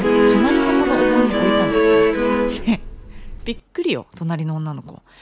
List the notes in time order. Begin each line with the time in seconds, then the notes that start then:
0.00 G#3 B3 E4 G#4
0.41 A#3 C#4
0.48 F#4
0.83 B3 D#4
1.29 G#3 E4 D5
1.70 A3 C#5
2.12 G#3 B3 B4